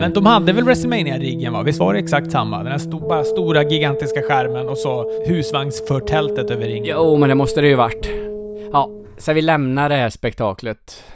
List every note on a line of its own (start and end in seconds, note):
0.00 3.00 E3
3.00 5.99 A3
5.99 6.99 G#3
7.00 8.00 A3
8.00 9.00 G#3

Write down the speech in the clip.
Men de hade väl WrestleMania-riggen va? Visst var det exakt samma? Den här sto bara stora gigantiska skärmen och så husvagnsförtältet över ringen. Jo, men det måste det ju varit. Ja, så vi lämnar det här spektaklet.